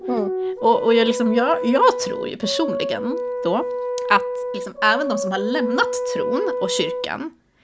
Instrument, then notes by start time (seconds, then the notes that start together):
horn
0.00 F#4
0.56 B4
2.39 C#5
2.94 B4
4.74 C#5
5.34 B4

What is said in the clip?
Mm. Och, och jag, liksom, jag, jag tror ju personligen då att liksom, även de som har lämnat tron och kyrkan